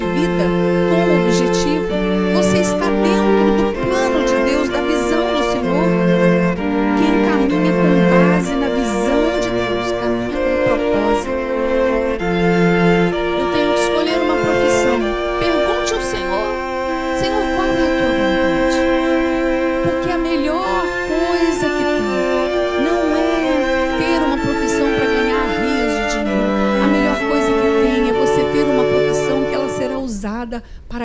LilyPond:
<<
  \new Staff \with { instrumentName = "violin" } { \time 4/4 \tempo 4 = 64 c''2 d''4 ais'4 | c''4 d''4 c''4 ais'4 | c''4 d''2 c''8 ais'8 | c''4 f''4 d''4 f''4 |
g''1~ | g''2 a''2 | g''2 a''8 g''8 f''4 | e''2 d''2 | }
  \new Staff \with { instrumentName = "violin" } { \time 4/4 a'2. g'4 | f'2. d'4 | f'1~ | f'4 a'4 ais'4 c''4 |
d''4 c''2.~ | c''2. d''4~ | d''4 c''8 ais'8 a'2 | b'4 a'2. | }
  \new Staff \with { instrumentName = "viola" } { \time 4/4 f'2 d'2 | c'4 ais4 a4 ais4 | a4 ais2 d'4 | c'4 f'2.~ |
f'2 e'2~ | e'2 f'2~ | f'4 e'2~ e'8 d'8~ | d'8 cis'16 b16 cis'4 fis'2 | }
  \new Staff \with { instrumentName = "cello" } { \time 4/4 f2 fis4 g4 | a4 ais4 f4 g4 | f4 ais4 ais,4 ais4 | a4 f4 ais4 a4 |
ais4 c'2.~ | c'2 f'8 e'8 d'8 c'8 | ais4 c'4 cis'4 d'4 | g4 a4 d2 | }
>>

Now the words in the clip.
vida com objetivo? Você está dentro do plano de Deus, da visão do Senhor? Quem caminha com base na visão de Deus, caminha com propósito. Eu tenho que escolher uma profissão. Pergunte ao Senhor: Senhor, qual é a tua vontade? Porque a melhor coisa que tem não é ter uma profissão para ganhar rios de dinheiro. A melhor coisa que tem é você ter uma profissão que ela será usada para